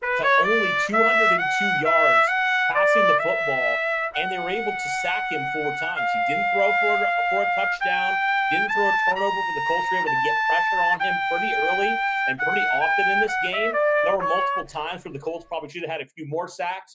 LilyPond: \new Staff \with { instrumentName = "trumpet" } { \time 4/4 \tempo 4 = 131 b'8 cis''8 d''4 e''4 fis''4 | e''4 fis''4 d''4 e''4~ | e''4 fis''2.~ | fis''4 f''2.~ |
f''4 g''2 a''4 | ais''2 a''2 | g''2. fis''4 | g''4 fis''8 e''8 d''4 cis''4 | }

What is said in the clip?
to only 202 yards passing the football, and they were able to sack him four times. He didn't throw for a, for a touchdown didn't throw a turnover, but the Colts were able to get pressure on him pretty early and pretty often in this game. There were multiple times where the Colts probably should have had a few more sacks,